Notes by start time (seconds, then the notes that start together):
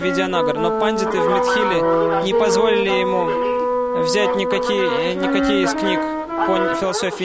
0.00 C#4
0.32 B3
0.54 A3
1.14 B3
1.69 E3
2.30 A#3
2.85 B3
5.14 C#4
5.72 D#4
6.27 E4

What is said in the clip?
Видянагар. Но пандиты в Мидхиле не позволили ему взять никакие, никакие из книг по философии